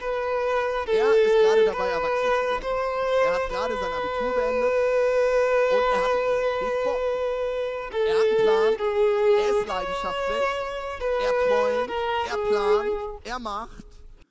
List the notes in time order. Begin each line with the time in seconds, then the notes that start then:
0.00 B4
0.85 A4
1.72 B4
2.61 C5
3.49 B4
7.91 A4
8.78 G#4
9.68 C#5
11.00 B4
11.87 A#4
12.29 G#4